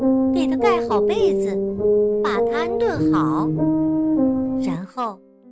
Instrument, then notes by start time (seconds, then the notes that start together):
tuba
0.00 C4
0.59 A#3
0.88 G#3
1.17 G3
1.78 G#3
2.34 A#3
2.95 D#3
3.58 D#4
4.16 C4